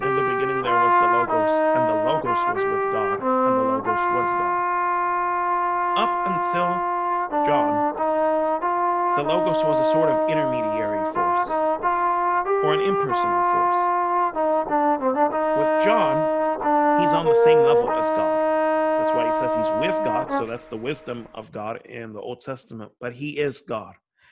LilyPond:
\new Staff \with { instrumentName = "trombone" } { \time 4/4 \tempo 4 = 94 g'4 f'4 dis'4. f'8 | g'4 c'4 f'2~ | f'2.~ f'8 d'8~ | d'8 dis'4 f'4 dis'4.~ |
dis'4. f'8 dis'8 f'4 g'8~ | g'8 f'2 dis'8 d'8 c'16 d'16 | dis'2 d'4 ais4 | dis'2.~ dis'8. cis'16 | }